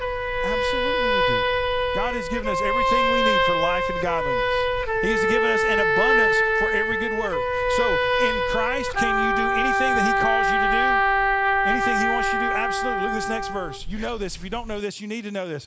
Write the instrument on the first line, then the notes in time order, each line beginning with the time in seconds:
oboe
0.00 B4
2.43 C5
4.05 B4
4.86 A4
7.31 B4
8.94 G4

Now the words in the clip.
Absolutely we do. God has given us everything we need for life and godliness. He has given us an abundance for every good work. So, in Christ, can you do anything that He calls you to do? Anything He wants you to do? Absolutely. Look at this next verse. You know this. If you don't know this, you need to know this.